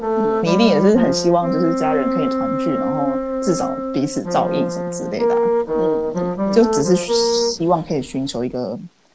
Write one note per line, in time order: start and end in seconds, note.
0.00 0.44 A3
0.44 0.91 G3
0.94 1.40 F3
1.40 4.23 C4
4.24 5.17 F3
5.17 5.64 A#3
5.66 6.13 D#3
6.13 6.36 F3
6.36 6.59 G3
6.59 6.83 A3
6.83 7.06 F3
7.06 7.53 A#3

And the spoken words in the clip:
嗯。你一定也是很希望就是家人可以团聚，然后至少彼此照应什么之类的啊、嗯嗯嗯，就只是希望可以寻求一个